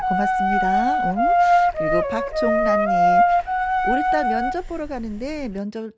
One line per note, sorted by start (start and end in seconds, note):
0.00 1.13 F#5
1.15 1.71 F5
1.74 2.02 D#5
2.02 2.30 C#5
2.32 2.86 D#5
2.86 3.42 F5
3.45 4.58 F#5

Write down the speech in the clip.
고맙습니다. 어? 그리고 박종란 님 우리 딸 면접 보러 가는데 면접